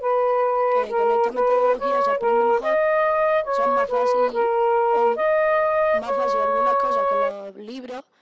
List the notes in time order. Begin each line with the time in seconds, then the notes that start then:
0.00 B4
0.88 A#4
1.34 B4
1.78 C#5
2.18 A#4
2.62 D#5
3.43 C#5
3.88 B4
4.32 A#4
5.15 D#5
6.05 C#5